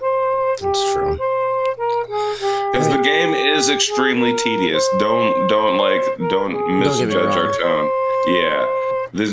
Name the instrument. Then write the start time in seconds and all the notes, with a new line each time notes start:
saxophone
0.00 C5
0.58 G4
1.17 C5
1.76 A#4
2.07 G#4
2.38 G4
3.85 G#4
4.14 A#4
4.71 C5
6.17 A#4
6.48 G#4
7.07 C#5
7.61 C5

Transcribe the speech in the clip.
That's true. Because the game is extremely tedious. Don't don't like don't misjudge our tone. Yeah. This